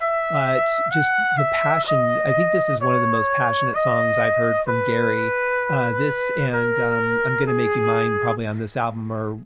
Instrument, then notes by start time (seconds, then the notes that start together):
trumpet
0.00 E5
0.90 F#5
1.37 E5
1.86 D#5
2.80 C#5
3.74 D#5
4.66 B4
6.52 A#4
7.46 G#4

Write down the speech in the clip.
but just the passion. I think this is one of the most passionate songs I've heard from Gary uh, this and um, I'm going to make you mine probably on this album are